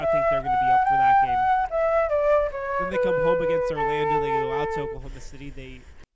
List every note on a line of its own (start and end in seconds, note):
0.00 0.42 E5
0.43 0.84 F#5
0.84 1.25 G5
1.25 1.67 F#5
1.70 2.09 E5
2.09 2.50 D5
2.51 2.92 C#5
2.92 3.75 B4
3.75 5.00 A4